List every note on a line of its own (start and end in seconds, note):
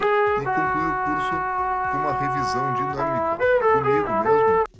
0.00 0.42 G#4
0.45 2.98 F#4
2.98 3.39 E4
3.39 3.60 B4
3.61 3.82 A4
3.84 4.05 G#4
4.06 4.24 E4
4.24 4.66 A4